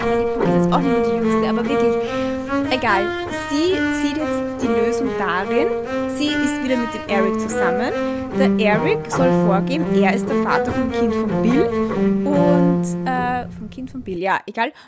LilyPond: \new Staff \with { instrumentName = "double bass" } { \time 4/4 \tempo 4 = 146 ais4 f4 ais4 a4 | ais4 c'4 cis'8 dis'8 f'4 | dis'4 d'4~ d'16 c'4 ais8.~ | ais16 gis4 ais4 c'4 d'8.~ |
d'16 dis'4 a4 b4 c'8.~ | c'16 g4 dis4 f4.~ f16 | g4 a8 b8 c'8 ais8 a8 f8 | ais8 a8 g4 f2 | }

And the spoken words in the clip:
Ich meine, die Brooke ist jetzt auch nicht mehr die Jüngste, aber wirklich, Egal, sie sieht jetzt die Lösung darin, sie ist wieder mit dem Eric zusammen. Der Eric soll vorgeben, er ist der Vater vom Kind von Bill und äh, vom Kind von Bill, ja, egal.